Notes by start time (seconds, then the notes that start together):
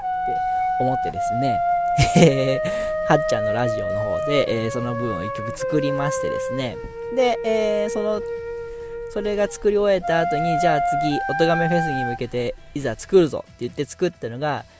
0.00 F#5
1.13 F5
2.23 D#5
4.45 C#5
5.58 C5
6.68 A#4
10.01 F5
11.09 G5